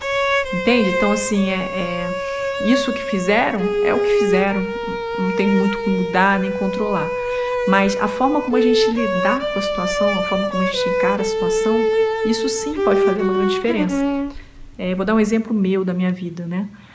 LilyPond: \new Staff \with { instrumentName = "violin" } { \time 4/4 \tempo 4 = 134 cis''4 c''2 cis''4~ | cis''1 | gis'2 ais'2~ | ais'2 b'2~ |
b'2. a'4 | cis''4 d''2~ d''8 cis''8 | b'4 a'2.~ | a'8 g'4 fis'4 e'16 d'16 cis'4 | }